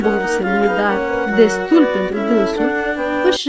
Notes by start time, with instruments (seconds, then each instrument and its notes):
0.00 bassoon G#3, cello C#4, horn A#4, clarinet F#5
0.20 bassoon A#3, cello D#4
0.41 bassoon C#4, cello F4, horn G#4, clarinet F5
0.66 bassoon B3, cello D#4
0.85 bassoon A#3, cello C#4, horn C#5, clarinet F#5
1.07 horn B4
1.27 bassoon F#3, cello F#4, horn A#4
1.69 bassoon B3, horn B4, clarinet D5
2.10 bassoon C#4, cello E4, horn A4, clarinet E5
2.56 bassoon D4, cello D4, clarinet F#5
2.95 bassoon B3, horn B4, clarinet G5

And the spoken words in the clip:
băuse mult, dar destul pentru dânsul, își